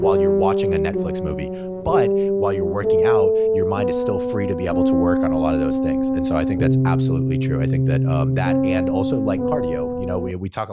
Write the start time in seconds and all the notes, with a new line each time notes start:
0.00 G3
0.92 F#3
1.87 G3
2.82 A3
3.75 B3
4.70 C4
6.59 C3
8.43 C4
9.37 B3